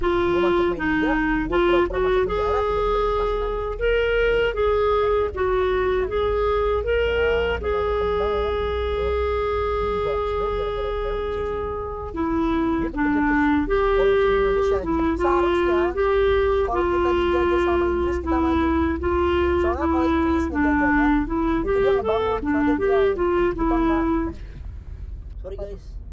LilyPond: \new Staff \with { instrumentName = "clarinet" } { \time 4/4 \tempo 4 = 79 f'4 dis'4 f'8 fis'8 gis'4~ | gis'4 ais'4 gis'4 fis'4 | gis'4 ais'4 gis'2~ | gis'1 |
e'4 d'4 g'4. e'8 | f'4 g'4 f'2 | e'4 f'4 e'4 d'4 | e'8 g'8 a'8 d'8 g'8 f'8 e'4 | }